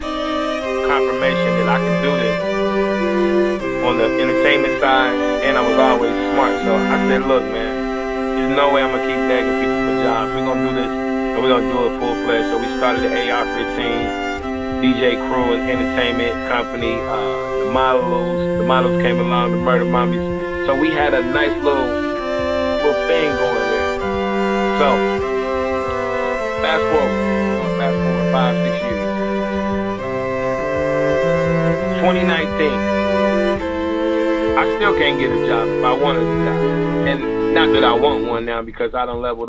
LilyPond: <<
  \new Staff \with { instrumentName = "violin" } { \time 4/4 \tempo 4 = 50 dis''4 d''2 c''4 | d''4 f''4 e''2~ | e''2 g''4. f''8 | e''2. a''4~ |
a''2. g''4 | f''4 e''2 d''4~ | d''4 e''2 d''4 | c''4 b'2 a'4 | }
  \new Staff \with { instrumentName = "violin" } { \time 4/4 d''8 c''4. b'4 g'4~ | g'1~ | g'1~ | g'2 c''2~ |
c''2 d''2 | b'4 c''2. | b'4 c''2 b'4 | a'2 gis'4 e'4 | }
  \new Staff \with { instrumentName = "viola" } { \time 4/4 dis'8 g'8 gis'4 g'8 f'8 e'4 | d'8 c'8 d'8 b8 c'2~ | c'2 d'8 c'8 d'4 | c'2 g'4 f'4~ |
f'2. g'4~ | g'2 a'2 | g'2.~ g'8 fis'16 f'16 | e'4 f'4 e'8 d'8 cis'4 | }
  \new Staff \with { instrumentName = "cello" } { \time 4/4 c'4 f4 g4 c4 | b8 a8 b8 g8 c'2 | c4 c'4 b2 | c'2 c4 f4~ |
f4 f'8 e'8 d'8 c'8 b4 | g4 c'8 b8 a8 g8 f4 | g4 c8 d8 e8 fis8 g4 | a4 d4 e4 a,4 | }
>>